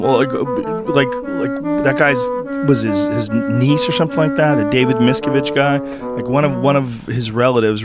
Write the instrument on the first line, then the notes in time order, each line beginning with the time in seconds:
bassoon
0.00 C4
0.43 B3
0.62 A3
0.84 B3
1.21 C#4
1.62 D4
2.05 B3
2.43 C#4
2.85 D4
3.27 C#4
3.66 B3
4.07 C#4
4.46 D4
4.79 A3
5.19 D3
5.57 C#3
5.97 B2
6.40 F#3